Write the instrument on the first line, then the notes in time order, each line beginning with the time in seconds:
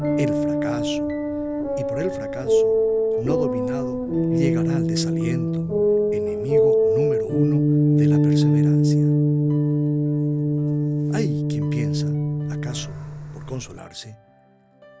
tuba
0.00 D4
1.63 C#4
2.44 A3
3.27 B3
4.08 E3
5.68 G#3
6.48 A3
7.29 D3